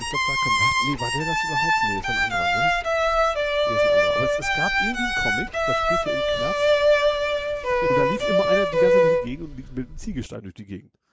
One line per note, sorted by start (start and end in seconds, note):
0.00 0.13 A#5
0.13 0.94 C6
0.98 1.20 A#5
1.20 2.00 A5
2.03 2.30 G5
2.30 2.83 F5
2.84 3.35 E5
3.35 4.41 D5
4.41 4.93 G5
4.93 5.47 F#5
5.53 6.05 E5
6.05 7.63 D5
7.63 8.17 B4
8.19 8.72 D5
8.72 9.26 B4